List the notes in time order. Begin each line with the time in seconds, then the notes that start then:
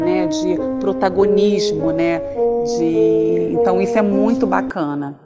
0.00 D#4
0.58 C4
1.17 G#3
1.78 C#4
2.35 A#3
2.93 A3
3.53 A#3
4.10 C4